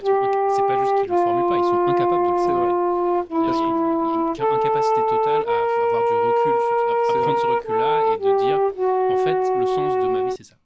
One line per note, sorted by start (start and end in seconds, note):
0.00 1.05 G4
1.05 3.23 F4
3.26 4.35 E4
4.37 5.44 A4
5.44 7.62 A#4
7.64 8.17 A4
8.17 8.72 G4
8.73 10.36 F#4